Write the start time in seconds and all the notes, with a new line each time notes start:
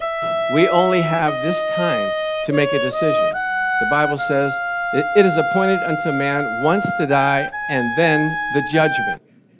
0.00 E5
1.24 D#5
2.49 C#5
2.91 D#5
3.32 F#5
4.16 F5
7.08 G5
7.51 G#5
8.73 G5